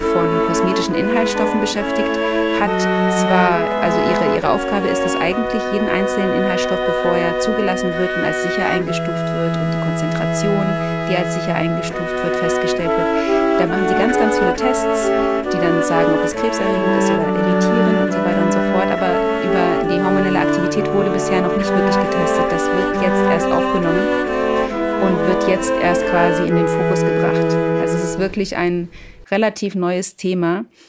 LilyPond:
<<
  \new Staff \with { instrumentName = "clarinet" } { \time 4/4 \tempo 4 = 68 a'4 b'4 cis''4 dis''4 | e''4 cis''4 dis''2~ | dis''2 e''2~ | e''4. dis''4 e''4 fis''8~ |
fis''8 e''4 d''4 cis''4 d''8~ | d''8 e''2 d''4.~ | d''1 | e''8 d''8 c''4 b'2 | }
  \new Staff \with { instrumentName = "saxophone" } { \time 4/4 e'4. d'8 cis'8 e'8 a'4 | gis'4 fis'2.~ | fis'4 b'2.~ | b'2~ b'8 a'8 g'8 fis'8 |
gis'8 a'8 g'8 fis'8 gis'8 a'4.~ | a'8 b'4 a'8 g'4 e'8 fis'8~ | fis'8 g'2~ g'8 fis'4 | e'4. a'8 gis'2 | }
  \new Staff \with { instrumentName = "cello" } { \time 4/4 cis'4 b4 e'4 fis'4 | b4 cis'4 b2~ | b4 fis'4 gis'2~ | gis'4. fis'4 e'4 a8 |
b8 cis'4 d'4 e'4 d'8~ | d'4. cis'4 d'4 a8~ | a8 b8 c'8 d'8 b8 c'8 d'8 c'8 | b4 c'8 d'8 e'2 | }
  \new Staff \with { instrumentName = "cello" } { \time 4/4 a4 gis4 a4 fis4 | gis4 ais4 b2~ | b2 e2~ | e4. b4 cis'4 d'8~ |
d'8 a4 b4 a8 g8 fis8~ | fis8 g4 a4 d4.~ | d8 g8 a8 b8 g8 c'8 b8 a8 | gis4 a4 e2 | }
>>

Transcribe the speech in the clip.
von kosmetischen Inhaltsstoffen beschäftigt, hat zwar, also ihre, ihre Aufgabe ist es eigentlich, jeden einzelnen Inhaltsstoff, bevor er zugelassen wird und als sicher eingestuft wird und die Konzentration, die als sicher eingestuft wird, festgestellt wird. Da machen sie ganz, ganz viele Tests, die dann sagen, ob es krebserregend ist oder irritierend und so weiter und so fort. Aber über die hormonelle Aktivität wurde bisher noch nicht wirklich getestet. Das wird jetzt erst aufgenommen und wird jetzt erst quasi in den Fokus gebracht. Also es ist wirklich ein relativ neues Thema